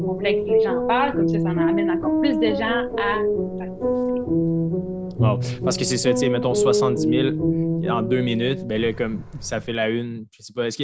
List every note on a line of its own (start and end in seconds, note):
0.00 0.21 F#3
0.21 0.43 G#3
0.47 0.68 A3
0.68 1.12 B3
1.13 1.55 E3
1.55 2.00 E4
2.03 2.47 D#4
2.48 2.67 C#4
2.67 2.89 B3
2.92 3.13 A#3
3.13 3.35 G#3
3.35 3.80 F#3
3.81 4.25 B3
4.26 4.70 E3
4.70 5.15 F#3
5.18 5.62 B2
5.62 6.03 F#3
6.03 6.48 B3
6.50 6.93 G#3
6.93 7.38 D#3
7.39 7.82 E3
7.82 8.72 F#3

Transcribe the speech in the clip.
On voulait que les gens en parlent, comme ça, ça en amène encore plus de gens à. Wow. Parce que c'est ça, tu sais, mettons 70 000 en deux minutes, ben là, comme ça fait la une, je sais pas, est-ce que,